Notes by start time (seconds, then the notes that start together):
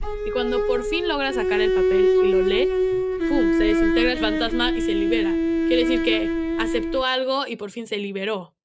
0.02 G#4
1.28 F#4
3.20 E4
4.13 D#4
4.50 E4